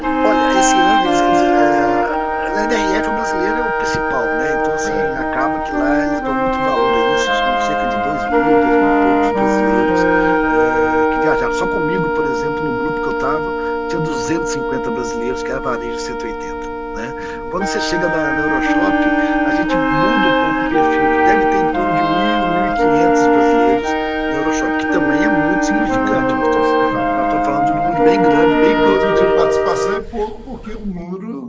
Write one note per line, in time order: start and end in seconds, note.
0.00 1.02 C4
0.00 1.03 D#4
0.00 1.55 C5
0.00 0.52 G#5
0.54 1.04 G5
1.02 2.06 D4
1.02 2.08 F4
1.02 2.08 F5
1.55 6.20 A#4
2.08 4.14 D#4
2.08 8.28 D#4
2.08 7.25 G5
4.14 5.17 D#3
5.17 5.69 D#4
5.71 6.21 D4
6.21 6.73 C4
6.21 8.31 C5
6.73 7.25 A#3
7.25 8.29 G#3
7.25 9.32 F5
8.28 8.79 A#3
8.28 9.32 D4
8.28 19.69 A#4
8.79 9.31 G#3
9.32 9.84 G3
9.32 11.38 D#4
9.32 11.38 G5
9.87 10.38 F3
10.39 11.40 D#3
11.38 17.58 A#3
11.38 17.58 D4
11.38 17.58 F5
17.58 18.61 D#4
17.58 22.75 D#4
17.58 19.65 G5
18.63 19.67 D4
19.67 20.70 C4
19.67 20.69 C5
19.67 20.70 G#5
20.69 21.73 A#3
20.69 21.72 G4
20.69 21.73 G5
21.72 22.76 G#3
21.72 22.76 C5
21.72 23.80 F5
22.76 23.80 A#3
22.76 23.81 D4
22.76 25.87 A#4
23.80 24.84 D#4
23.80 27.96 D#4
23.80 26.93 G5
24.87 25.88 D4
25.87 26.39 C4
25.87 27.92 C5
26.39 26.89 A#3
26.89 27.93 G#3
26.89 28.47 F5
27.92 28.97 A#3
27.92 28.99 D4
27.92 29.99 A#4
28.47 30.02 D#5
28.97 30.01 D#3
28.97 30.02 G4